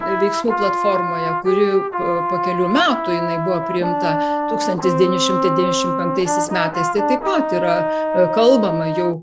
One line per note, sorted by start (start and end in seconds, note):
0.00 0.47 E4
0.49 1.44 F4
1.44 1.92 G4
1.92 2.87 F4
2.87 3.81 E4
3.81 4.77 D4
4.81 6.24 C4
6.24 6.48 D4
6.48 6.72 D#4
6.73 6.96 F4
6.96 7.20 D4
7.22 9.14 D#4